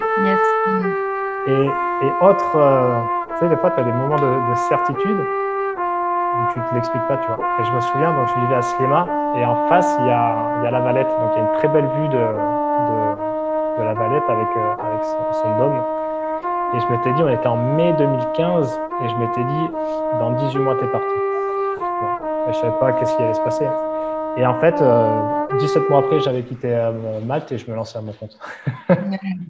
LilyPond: \new Staff \with { instrumentName = "trombone" } { \time 4/4 \tempo 4 = 73 a'4 g'4 f'2 | e'4 f'4 g'4 f'4 | e'4 f'2 d'4~ | d'4 dis'2 d'4 |
dis'4 f'4 dis'2 | f'4 dis'2 f'4 | dis'4 g'4. f'8 dis'4~ | dis'2 d'4 g'4 | }